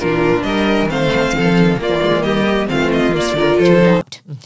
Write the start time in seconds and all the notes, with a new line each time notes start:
0.00 A#2 D4 F4 A#4
0.42 G3 A#4 D#5
0.88 A3 C4 C5 F5
1.36 F3 A4
1.76 A#3 F4 D5
2.01 G#3
2.22 G3 G4 D#5
2.67 A3 C4 F4 F5
2.92 D#5
3.11 A#3 D5
3.35 D3 F4 A#4
3.57 F3 A4 C5
3.82 D#4